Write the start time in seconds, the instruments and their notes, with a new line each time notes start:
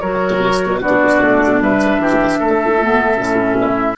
0.00 bassoon F#3, clarinet F#4, oboe A#4, flute C#5
0.80 bassoon B3, clarinet D4, oboe F#4, flute D5
1.21 bassoon A3
1.60 bassoon G3, oboe B4, flute E5
1.98 bassoon E3, oboe G4
2.38 bassoon A3, oboe A4
2.80 clarinet B3
3.15 bassoon A2, clarinet C#4
3.60 oboe E4